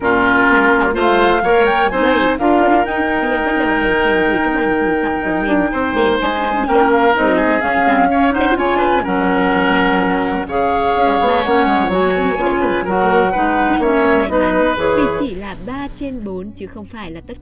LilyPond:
<<
  \new Staff \with { instrumentName = "flute" } { \time 4/4 \tempo 4 = 126 ais'2 f''4. g''8 | gis''4 f''4 g''2~ | g''1~ | g''4 gis''4 g''8 f''8 dis''4 |
f''4. fis''8 gis''4 fis''4~ | fis''2 f''2 | fis''4 gis''2 fis''4~ | fis''4 e''4 dis''4 cis''4 | }
  \new Staff \with { instrumentName = "oboe" } { \time 4/4 f'2 c''4 cis''4 | c''4 ais'2.~ | ais'1 | c''2 ais'4. gis'8~ |
gis'4 cis''8 c''8 cis''8 b'8 ais'4~ | ais'2 cis''2~ | cis''2~ cis''8 b'8 ais'4 | b'4 cis''4 b'2 | }
  \new Staff \with { instrumentName = "clarinet" } { \time 4/4 cis'2 f'4 ais'4 | dis'4 f'4 dis'2~ | dis'1~ | dis'2 cis'4 dis'4 |
cis'8 c'8 cis'8 dis'8 f'4 cis'4~ | cis'2 gis'2 | cis'4 fis'4 f'4 fis'4 | dis'4 cis'4 dis'4 gis'4 | }
  \new Staff \with { instrumentName = "bassoon" } { \time 4/4 ais,4 ais4 a4 ais4 | c'4 d'4 dis'2 | dis2. dis'8 d'8 | c'8 ais8 gis4 ais4 c'4 |
cis'2 cis4 fis4~ | fis2 cis4 cis'8 b8 | ais8 gis8 fis4 cis4 fis4 | gis4 ais4 b4 e4 | }
>>